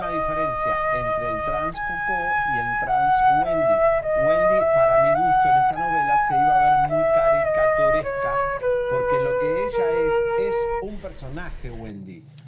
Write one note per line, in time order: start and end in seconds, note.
0.00 1.71 D#5
1.74 2.86 G#5
2.86 3.43 F#5
3.44 4.01 E5
4.02 4.59 D#5
4.59 5.15 E5
5.15 5.72 F#5
5.75 6.30 G#5
6.30 6.87 F#5
6.89 7.44 E5
7.44 8.01 D#5
8.03 8.60 C#5
8.61 9.72 B4
9.72 10.86 A#4